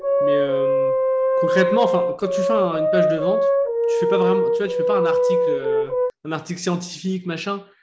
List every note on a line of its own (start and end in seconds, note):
0.00 0.47 C#5
0.47 2.18 C5
2.21 2.69 C#5
2.70 3.17 D#5
3.17 3.65 C#5
3.65 4.63 A#4
4.64 5.62 B4
5.62 5.86 A4
5.88 6.10 B4